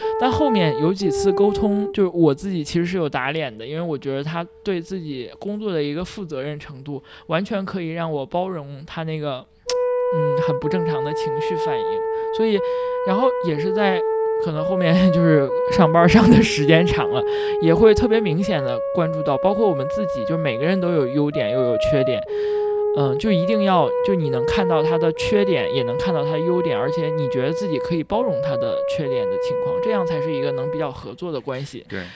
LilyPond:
\new Staff \with { instrumentName = "horn" } { \time 4/4 \tempo 4 = 62 a'4 g'4 a'2~ | a'1~ | a'2 b'4 a'4~ | a'4 b'4 a'4 cis''4 |
b'8 a'8 gis'2 cis''4~ | cis''2 dis''4 gis'4 | cis''8 b'8 ais'4 b'2~ | b'4 cis''4 b'2 | }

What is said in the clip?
但后面有几次沟通，就是我自己其实是有打脸的，因为我觉得他对自己工作的一个负责任程度，完全可以让我包容他那个。嗯，很不正常的情绪反应，所以，然后也是在可能后面 就是上班上的时间长了，也会特别明显的关注到，包括我们自己，就每个人都有优点又有缺点。嗯，就一定要就你能看到他的缺点，也能看到他的优点，而且你觉得自己可以包容他的缺点的情况，这样才是一个能比较合作的关系。对。